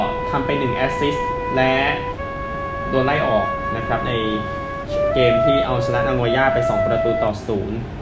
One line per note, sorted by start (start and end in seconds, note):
0.00 2.14 B4
2.16 4.86 C#5
4.87 5.11 D5
5.11 5.65 E5
5.65 6.19 C#5
6.24 7.28 E5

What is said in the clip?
ทำไป1แอสซิส และโดนไล่ออกนะครับใน เกมที่เอาชนะนางโอย่าไป 2 ประตูต่อศูนย์